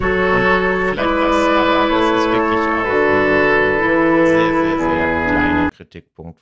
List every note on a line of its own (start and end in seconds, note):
0.00 0.95 F#3
0.00 0.95 F#4
0.00 0.96 A4
0.00 0.94 C#5
0.95 1.89 G#3
0.95 2.86 E4
0.95 2.37 B4
0.95 1.89 D5
1.89 2.85 A3
1.89 2.84 C#5
2.37 4.75 A4
2.84 3.83 D3
2.84 3.78 F#4
2.84 5.69 B4
3.78 4.77 E3
3.78 5.21 E4
4.77 5.69 E2
4.77 5.69 G#4
5.24 5.69 D4